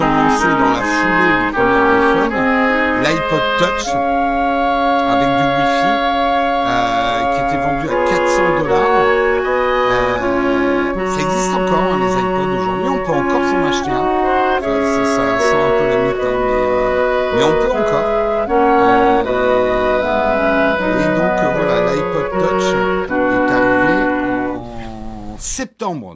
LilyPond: <<
  \new Staff \with { instrumentName = "flute" } { \time 4/4 \tempo 4 = 78 gis'8 ais'8 c''4 cis''4 dis''4~ | dis''4 f''2.~ | f''2~ f''16 cis''4 fis''8 gis''16~ | gis''2~ gis''16 ais''4.~ ais''16~ |
ais''4 gis''4 fis''4 e''4~ | e''4 dis''2 e''4 | fis''4 dis''4 e''4 dis''4 | d''8 cis''4. b'2 | }
  \new Staff \with { instrumentName = "oboe" } { \time 4/4 dis'4 gis'4 g'4 gis'4 | c''4 cis''2.~ | cis''2~ cis''16 gis'4 cis''8.~ | cis''16 dis''4 cis''2~ cis''8.~ |
cis''2~ cis''8 c''8 cis''4~ | cis''4 b'2. | cis''4 b'2.~ | b'4 ais'4 fis'2 | }
  \new Staff \with { instrumentName = "clarinet" } { \time 4/4 c'8 cis'8 dis'4 cis'4 c'8 dis'8 | gis'1~ | gis'2~ gis'16 f'4 fis'8.~ | fis'4~ fis'16 f'4 fis'4.~ fis'16~ |
fis'4 f'4 fis'4 gis'4 | fis'2. gis'4 | cis'4 fis'4 b8 cis'8 dis'8 b8 | gis'4 fis'4 d'2 | }
  \new Staff \with { instrumentName = "bassoon" } { \time 4/4 gis2 ais4 c'4 | gis4 cis'2.~ | cis'4~ cis'16 cis4 b4 ais8.~ | ais16 b4 cis'4 fis4.~ fis16~ |
fis4 cis'4 dis'4 cis'4 | ais4 b4. ais8 gis4 | ais4 b4 gis4 fis4 | f4 fis4 b,2 | }
>>